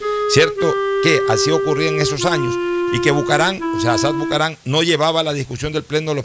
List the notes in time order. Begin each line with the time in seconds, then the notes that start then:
0.00 G#4
0.55 G4
2.18 F4
3.58 E4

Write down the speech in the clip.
Cierto que así ocurría en esos años y que Bucarán, o sea, Asad Bucarán, no llevaba la discusión del Pleno de los